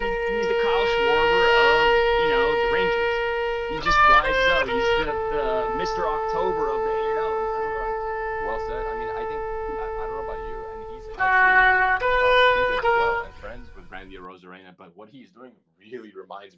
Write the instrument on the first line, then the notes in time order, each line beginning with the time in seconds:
oboe
0.00 A#4
3.84 D5
4.23 C5
4.67 A#4
5.06 A4
11.17 F#4
12.00 B4
12.83 A#4